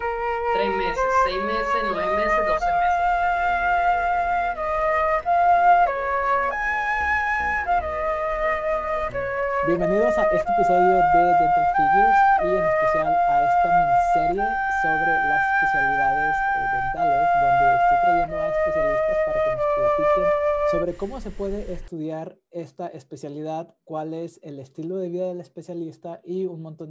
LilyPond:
\new Staff \with { instrumentName = "flute" } { \time 4/4 \tempo 4 = 92 ais'4. c''8 cis''4 dis''4 | f''2. dis''4 | f''4 cis''4 gis''4.~ gis''16 f''16 | dis''2 cis''4 dis''4 |
f''2 g''4 dis''4 | f''2 g''2~ | g''2 f''2 | dis''2 d''2 | }